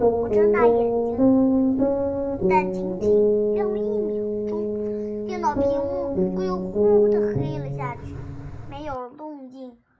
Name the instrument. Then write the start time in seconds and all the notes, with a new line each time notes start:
tuba
0.00 A#3
0.29 G#3
0.58 A#3
1.17 C4
1.79 C#4
2.41 F#3
3.00 G#3
5.55 C#4
6.15 F#3
6.74 G#3
7.34 C#3